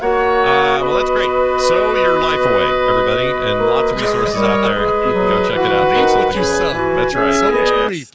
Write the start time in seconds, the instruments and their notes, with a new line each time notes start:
0.00 bassoon A#3, clarinet F#4, oboe C#5, flute F#5
0.77 bassoon B3, oboe B4, flute D#5
3.58 bassoon A#3
3.94 bassoon G#3, clarinet G#4
4.33 bassoon G3, clarinet A#4, oboe C#5
4.73 bassoon G#3, clarinet G#4, oboe B4
5.13 bassoon F#3
5.51 bassoon E3, clarinet F#4, flute F#5
5.92 bassoon D#3
6.32 bassoon C#3, clarinet G#4, flute G#5
6.71 bassoon E3, clarinet F#4
7.11 bassoon C#4, clarinet G#4, oboe E5
7.51 bassoon B3, oboe D#5